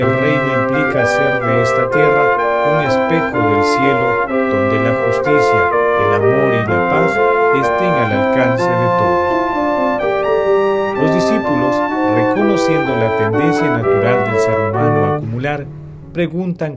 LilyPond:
<<
  \new Staff \with { instrumentName = "trumpet" } { \time 4/4 \tempo 4 = 126 e''4. f''8 g''4 e''4 | f''4 g''2 f''4~ | f''4 e''2 f''4 | d''4 dis''4 f''2 |
g''2 a''2~ | a''4 g''8 ais''4. a''4~ | a''2 g''2 | fis''4 e''2 d''4 | }
  \new Staff \with { instrumentName = "horn" } { \time 4/4 c''2 d''4 c''4~ | c''4 d''4 c''8 ais'8 a'4 | ais'4 c''2. | ais'2 a'8 ais'8 c''8 a'8 |
d''4 c''2. | d''2. dis''4 | d''4 c''4 b'4 a'4~ | a'4 b'4 cis''4 a'4 | }
  \new Staff \with { instrumentName = "trombone" } { \time 4/4 g'1 | f'2 e'4 f'4~ | f'4 g'2 f'4~ | f'4 g'4 c'4 f'4~ |
f'4 e'4 f'2~ | f'4 g'2. | f'4 fis'4 g'4 e'4 | fis'8 e'8 g'8 fis'8 e'4 fis'4 | }
  \new Staff \with { instrumentName = "tuba" } { \time 4/4 c4 c'4 b4 c'16 ais8. | a4 ais4 c'4 d'4 | cis'4 c'4. ais8 a4 | ais8 gis8 g4 f8 g8 a4 |
ais4 c'4 f4 f'8 e'8 | d'8 c'8 ais8 a8 g4 c'4 | d'4 dis'4 e'4 cis'4 | d'4 g4 a4 d4 | }
>>